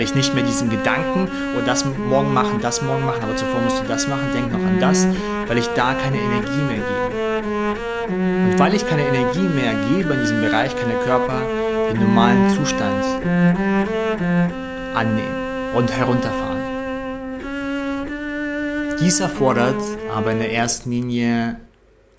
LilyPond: \new Staff \with { instrumentName = "cello" } { \time 4/4 \tempo 4 = 93 cis'4 c'4 cis'4 gis4 | ais4 c'4 cis'4 fis4 | gis8 ais8 c'8 gis8 cis'8 b8 a8 gis8 | ais8 fis4 b4 cis'4 d'8~ |
d'8 b4 a4 g4 c'8~ | c'8 f8 g8 a8 f8 c'4.~ | c'2. cis'4 | d'2 gis4 a4 | }